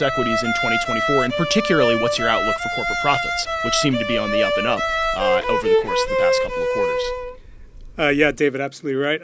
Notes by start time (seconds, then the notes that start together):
0.00 E5
0.43 F5
0.85 E5
1.30 D5
2.18 E5
2.58 F5
3.46 E5
3.92 D5
4.76 E5
5.19 C5
5.42 B4
5.63 A4
5.87 B4
6.07 C5
6.48 B4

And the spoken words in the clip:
equities in 2024, and particularly what's your outlook for corporate profits, which seem to be on the up and up uh, over the course of the past couple of quarters? Uh, yeah, David, absolutely right.